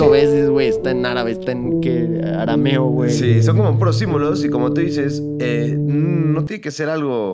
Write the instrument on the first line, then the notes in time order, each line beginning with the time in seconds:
tuba
0.00 A3
0.82 F#3
1.64 E3
2.45 D3
3.24 A2
4.08 D3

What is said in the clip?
lo ves y dices, güey, está en árabe, está en qué arameo, güey. Sí, son como puros símbolos y como tú dices, eh, no tiene que ser algo...